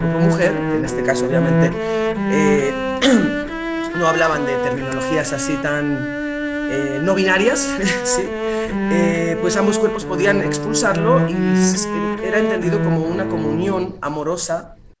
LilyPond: \new Staff \with { instrumentName = "cello" } { \time 4/4 \tempo 4 = 138 e4 dis4 b,4 e4 | a4 g4 c'4 d'4 | e'4 f'4 b4 c'4 | cis'4 d'2.~ |
d'4 cis'4 b4 a4 | g4 a2 d4~ | d4 e4 fis4 gis4 | a4 e4 a,2 | }